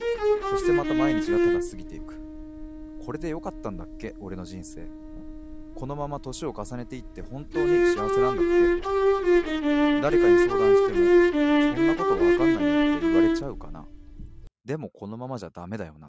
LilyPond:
\new Staff \with { instrumentName = "viola" } { \time 4/4 \tempo 4 = 143 ais'8 gis'8 g'8 f'8 dis'4 f'4 | dis'1~ | dis'1~ | dis'1~ |
dis'2 f'4 g'4 | f'4 g'4 f'8 dis'8 d'4 | f'4 g'4 f'4 d'4 | e'8 g'8 f'8 e'8 d'4 e'4 | }